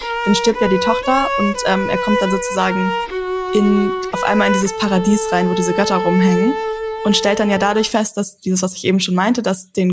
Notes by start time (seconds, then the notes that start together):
0.01 A#4
0.54 B4
1.02 C#5
1.54 B4
2.57 A#4
3.10 F#4
4.12 B4
4.65 A4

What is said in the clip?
dann stirbt ja die Tochter und ähm, er kommt dann sozusagen in auf einmal in dieses Paradies rein, wo diese Götter rumhängen und stellt dann ja dadurch fest, dass dieses, was ich eben schon meinte, dass den